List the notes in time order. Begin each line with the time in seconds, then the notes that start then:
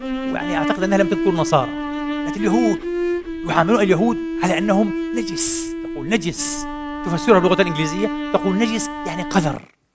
0.00 C4
0.40 D4
0.78 E4
1.59 D4
2.38 E4
2.82 F4
3.25 E4
6.36 D4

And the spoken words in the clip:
ويعني أعتقد أنها لم تذكر النصارى. قالت اليهود. يعاملون اليهود على أنهم نجس. تقول نجس. تفسرها باللغة الإنجليزية. تقول نجس يعني قذر